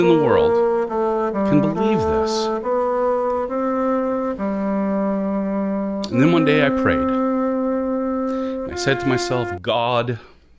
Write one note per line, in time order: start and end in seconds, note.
0.00 0.87 A#3
0.88 1.32 A3
1.32 1.74 G3
1.74 2.61 A3
2.62 3.48 B3
3.48 4.35 C4
4.37 6.09 G3
6.09 8.70 C4
8.70 9.57 F4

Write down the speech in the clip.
in the world, can believe this. And then one day I prayed. And I said to myself, God,